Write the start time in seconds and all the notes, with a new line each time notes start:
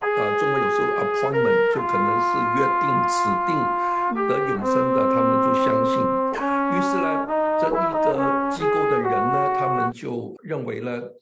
0.02 G#4
1.32 A#4
1.77 F4
4.15 G4
4.60 C4
6.39 C#4
7.27 D#4
7.73 E4
7.93 D#4
8.15 C#4
8.60 G#4
9.04 F#4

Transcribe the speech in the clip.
呃，中文有时候 appointment 就可能是约定、指定 得永生的，他们就相信。于是呢，这一个机构的人呢，他们就认为呢，